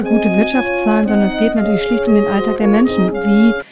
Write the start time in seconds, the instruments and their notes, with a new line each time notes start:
0.00 tuba C4, horn G#4 D#5, oboe G#5
0.24 horn F#4
0.51 tuba C#4, horn F4 C#5
1.03 tuba C4, horn D#4 D#5, oboe F#5
1.55 horn G#4, oboe F5
1.62 tuba C#4
1.83 horn C#5
2.06 tuba G#3, oboe D#5
2.33 horn F#4 C5
2.58 tuba A#3, horn F4 G#4, oboe C#5
2.84 tuba C4, horn D#4, oboe D#5
3.10 tuba C#4, horn C#4, oboe F5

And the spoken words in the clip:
gute Wirtschaftszahlen, sondern es geht natürlich schlicht um den Alltag der Menschen. Wie